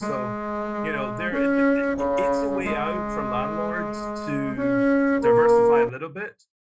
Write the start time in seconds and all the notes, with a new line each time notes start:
0.01 G#3
1.31 C#4
1.97 C#3
2.64 G#3
4.56 C#4
5.21 A#3